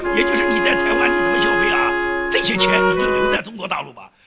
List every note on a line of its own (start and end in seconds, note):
0.00 2.52 C#3
0.00 2.54 F4
0.00 2.57 G#4
0.00 3.37 C#5
2.52 2.95 F#3
2.52 3.37 F#4
2.59 2.95 A#4
2.95 3.37 G#3
2.95 3.37 B4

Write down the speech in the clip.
也就是你在台湾你怎么消费啊？这些钱你就留在中国大陆吧。